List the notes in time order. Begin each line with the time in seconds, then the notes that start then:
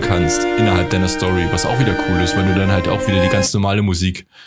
0.00 D4 F4 A#4 F5
0.85 D#4 G5
1.75 D4
2.64 C4 C5
3.05 G#5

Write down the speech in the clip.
kannst innerhalb deiner Story, was auch wieder cool ist, weil du dann halt auch wieder die ganz normale Musik